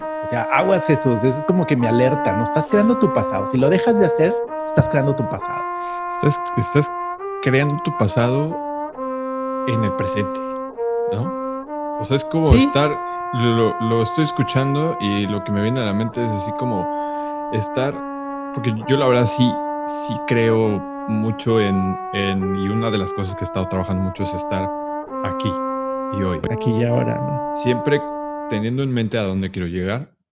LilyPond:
\new Staff \with { instrumentName = "trombone" } { \time 4/4 \tempo 4 = 67 dis'2 d'4 c'4 | ais4 dis'4 f'2 | g'8 f'8 dis'8 d'8 c'2 | ais8 c'8 d'8 dis'8 f'2~ |
f'4 e'4 d'2 | cis'4 d'2 cis'4 | fis'4 g'4 e'4 d'4 | c'4. a8 d'2 | }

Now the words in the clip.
O sea, aguas Jesús, es como que me alerta, no estás creando tu pasado. Si lo dejas de hacer, estás creando tu pasado. Estás, estás creando tu pasado en el presente, ¿no? O sea, es como estar, lo, lo, estoy escuchando y lo que me viene a la mente es así como estar, porque yo la verdad sí, sí creo mucho en, en, y una de las cosas que he estado trabajando mucho es estar aquí y hoy. Aquí y ahora, ¿no? Siempre teniendo en mente a dónde quiero llegar